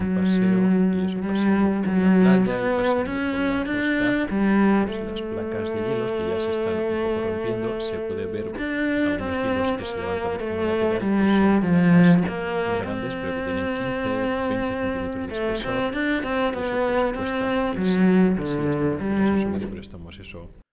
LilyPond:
\new Staff \with { instrumentName = "cello" } { \time 4/4 \tempo 4 = 98 fis2 g4 fis4 | b4 cis'4 d'4 g4 | a1~ | a2 d'4 c'4 |
ais4 a4 g4 f4 | ais4 c'2.~ | c'4 a8 c'8 d'8 c'8 b4 | c'4 fis4 d4 g4 | }